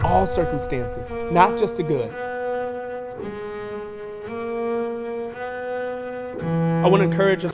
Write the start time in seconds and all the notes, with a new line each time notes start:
0.00 B3
1.06 A#3
2.10 B3
3.21 G#3
4.28 A#3
5.33 B3
6.41 E3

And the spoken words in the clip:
all circumstances, not just the good. I want to encourage us